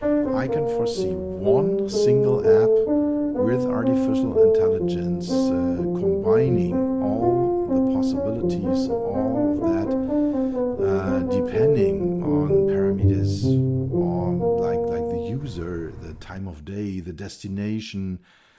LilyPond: \new Staff \with { instrumentName = "tuba" } { \time 4/4 \tempo 4 = 125 d'8 c'8 ais4 fis4 g4 | gis4 a4 d'4 b4 | c'4 a4 f4 c'4 | f8 g8 a8 f8 c'4 f'4 |
c'4 cis'8 f8 c'8 ais8 c'8 d'8 | e'8 c'8 d'8 c'8 b8 g8 c'8 b8 | a8 g8 f8 d8 g4 g,4 | c4 f4 ais2 | }